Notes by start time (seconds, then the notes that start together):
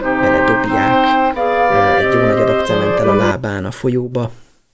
0.00 C3 D#4 G4 C5
0.66 C4 C5 G5
1.33 B3 G#4 D5 F5
1.68 G4
1.99 C4 D#5
2.35 C5
2.66 F3 G#4 D5
3.00 G3 G4 B4
3.18 F4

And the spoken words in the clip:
beledobják egy jó nagy adag cementtel a lábán a folyóba.